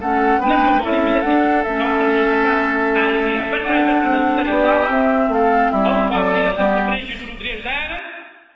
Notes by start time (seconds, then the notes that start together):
0.00 A3 C#4 A4 F#5
0.37 B3 D4 B4 G5
0.81 C#4 E4 A4 E5
1.21 D4 F#5
1.62 A3 C#4 E5
3.61 D4 F#5
4.02 C4
4.44 B3 G4 D5
4.87 C4 E5
5.28 A3 A4 F5
5.71 G3 E4 E5
6.11 F#3 A4 D5
6.56 G3 B3 G4